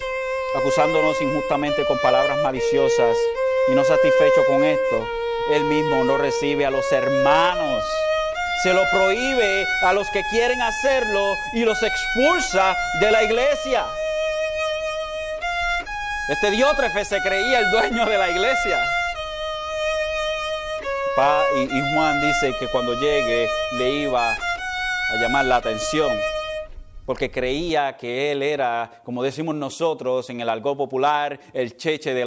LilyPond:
\new Staff \with { instrumentName = "violin" } { \time 4/4 \tempo 4 = 72 c''2 d''4 ais'4 | c''2 ais'2 | cis''4 dis''4 f''4 fis''4 | gis''2 fis''4 f''4 |
dis''2~ dis''8 f''8 gis''4~ | gis''8 fis''4 f''4. dis''4~ | dis''4 cis''4 f''4 dis''4~ | dis''4 gis''16 f''16 fis''4~ fis''16 dis''4~ dis''16 | }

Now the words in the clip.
acusándonos injustamente con palabras maliciosas y no satisfecho con esto, él mismo no recibe a los hermanos, se lo prohíbe a los que quieren hacerlo y los expulsa de la iglesia. Este Diótrefe se creía el dueño de la iglesia. Y Juan dice que cuando llegue le iba a llamar la atención, porque creía que él era, como decimos nosotros en el algo popular, el cheche de